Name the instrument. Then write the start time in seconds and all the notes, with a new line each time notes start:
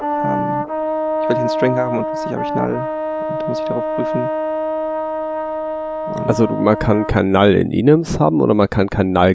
trombone
0.00 D4
0.67 D#4
2.35 D4
2.69 D#4